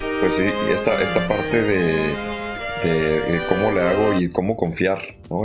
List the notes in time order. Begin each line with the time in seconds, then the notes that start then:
0.00 D#4 G4 A#4 D#5
0.40 G#3 G#4 C5
0.84 G3 D5 F5
1.08 F3
1.28 D#3 A#4 D#5 G5
1.51 G#5
1.62 A#5
1.68 G#3 C5 G#5
2.13 F5
2.56 A#3 A#4 D5
3.33 B3 G4 G5
3.78 C4 C5 D#5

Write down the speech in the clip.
Pues sí, esta, esta parte de, de, cómo le hago y cómo confiar, ¿no?